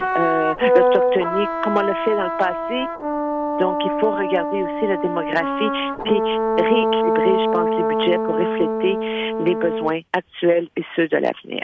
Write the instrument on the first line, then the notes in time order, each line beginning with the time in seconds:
trombone
0.00 F#4
0.59 B3
1.23 E4
2.99 D4
5.38 C#4
6.04 A3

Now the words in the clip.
euh, l'autochtonie comme on l'a fait dans le passé. Donc, il faut regarder aussi la démographie, puis rééquilibrer, je pense, les budgets pour refléter les besoins actuels et ceux de l'avenir.